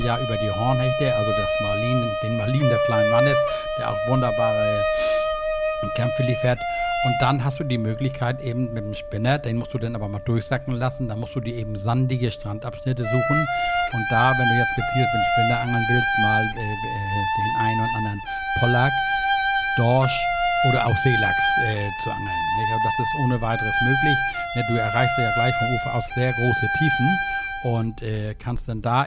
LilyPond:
\new Staff \with { instrumentName = "violin" } { \time 4/4 \tempo 4 = 69 dis''2. d''4 | dis''2.~ dis''8 f''8~ | f''8 d''2.~ d''8~ | d''2. e''8 f''8 |
g''4 f''4 g''4 a''4~ | a''4 g''2 f''4 | g''4 a''2 g''4 | f''2 g''2 | }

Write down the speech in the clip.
Jahr über die Hornhechte, also das Marlin, den Marlin des kleinen Mannes, der auch wunderbare Kämpfe liefert. Und dann hast du die Möglichkeit eben mit dem Spinner, den musst du dann aber mal durchsacken lassen, dann musst du die eben sandige Strandabschnitte suchen. Und da, wenn du jetzt gezielt mit dem Spinner angeln willst, mal äh, äh, den einen und anderen Pollack, Dorsch oder auch Seelachs äh, zu angeln. Nicht? Also das ist ohne weiteres möglich. Du erreichst ja gleich vom Ufer aus sehr große Tiefen und äh, kannst dann da